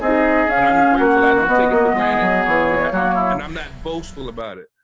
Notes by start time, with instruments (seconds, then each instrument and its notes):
0.00 bassoon C4, clarinet D#4, oboe G#4, flute D#5
0.47 bassoon C#4, clarinet C#4, flute F5
0.96 bassoon A#3, oboe F#4, flute F#5
1.46 clarinet B3, bassoon B3, flute D#5
1.70 bassoon A#3
1.93 bassoon G#3, oboe G#4
2.21 bassoon F#3
2.43 bassoon E3, flute C#5
2.91 bassoon F#3, clarinet A#3, oboe F#4
3.14 oboe E4